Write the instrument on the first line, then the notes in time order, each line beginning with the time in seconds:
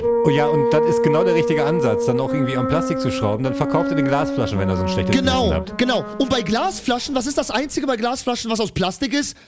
bassoon
0.00 A#3
2.23 C4
3.43 C#4
4.53 F#3
5.66 G#3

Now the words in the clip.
oh ja, und das ist genau der richtige Ansatz, dann auch irgendwie am Plastik zu schrauben, dann verkauft ihr den Glasflaschen, wenn ihr so ein schlechtes Genau, Gewissen habt. genau. Und bei Glasflaschen, was ist das einzige bei Glasflaschen, was aus Plastik ist?